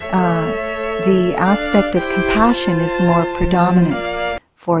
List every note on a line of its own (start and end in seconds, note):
0.00 1.46 A3
0.00 1.94 A4
0.00 1.45 C#5
0.00 1.44 E5
1.44 1.95 D4
1.44 1.94 D5
1.44 1.93 F5
1.94 2.44 E4
1.94 2.42 G4
1.94 3.91 C5
1.94 2.40 G5
2.40 4.37 F4
2.40 3.42 F4
2.40 3.86 A5
3.43 3.89 F3
3.89 4.37 A#3
3.89 4.38 D5
3.89 4.38 F5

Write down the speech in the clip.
uh, the aspect of compassion is more predominant for